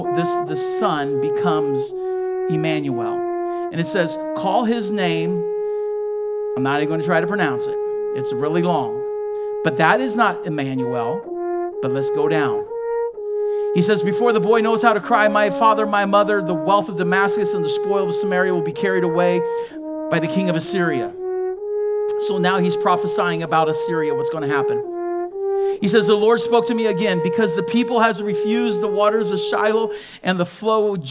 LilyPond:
\new Staff \with { instrumentName = "horn" } { \time 4/4 \tempo 4 = 64 f'8 fis'8 gis'4 fis'4 f'4 | dis'4 gis'2.~ | gis'2.~ gis'8 ais'8 | f'8 gis'4 ais'8 gis'2 |
cis'4 dis'4 gis'2 | ais'4 dis'4 f'8 fis'8 gis'4~ | gis'4 ais'4 gis'8 f'8 g'8 gis'8 | ais'2 gis'2 | }